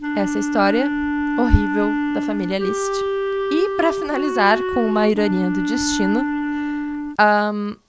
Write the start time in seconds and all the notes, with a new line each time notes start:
0.00 D4
2.57 G4
4.10 F#4
5.13 D4